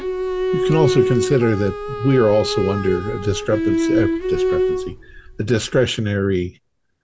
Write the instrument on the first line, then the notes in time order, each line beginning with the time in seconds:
viola
0.00 F#4
1.40 G#4
3.50 E4
4.20 F#4